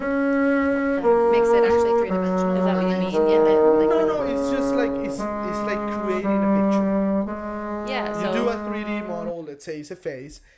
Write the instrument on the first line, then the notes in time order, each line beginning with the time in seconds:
bassoon
0.00 C#4
1.02 A#3
2.08 F#3
3.11 D#3
4.17 C#3
5.17 G#3
6.22 G3
7.25 G#3